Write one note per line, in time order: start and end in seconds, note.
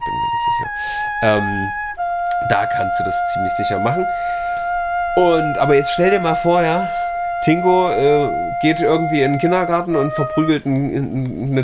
0.00 0.63 A#5
0.63 1.95 G#5
1.96 9.88 F5
9.88 10.54 D#5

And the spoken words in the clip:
bin mir nicht sicher. Ähm, da kannst du das ziemlich sicher machen. Und aber jetzt stell dir mal vor, ja, Tingo äh, geht irgendwie in den Kindergarten und verprügelt ein, ein, eine